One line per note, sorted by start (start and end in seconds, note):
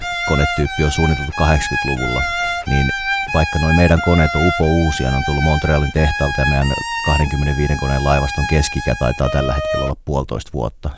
0.01 0.64 F5
0.64 1.29 G5
1.32 1.96 G#5
1.96 2.62 F5
2.66 3.27 G5
3.27 3.93 G#5
3.96 4.62 F5
4.62 5.94 G5
5.96 6.61 G#5
6.61 7.23 A#5
7.23 9.21 G#5
9.23 9.89 D#5